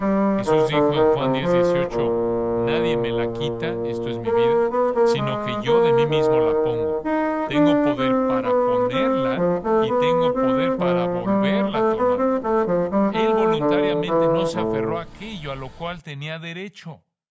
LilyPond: \new Staff \with { instrumentName = "bassoon" } { \time 4/4 \tempo 4 = 128 g4 dis8 d8 dis8 c8 f4 | ais,1~ | ais,4 ais4 b8 ais8 gis4 | ais4 dis2 dis'4 |
d'4 c'4 b4 c'4 | f8 a8 b4 c'4 f4 | g4 a8 b8 c'8 a8 f8 g8 | a4 d4 e4 a,4 | }